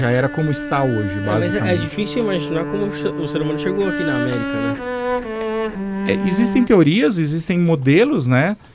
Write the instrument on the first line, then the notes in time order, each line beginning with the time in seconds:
cello
0.00 D4
1.91 D3
3.82 D4
4.29 C#4
4.77 B3
5.23 A3
5.74 G3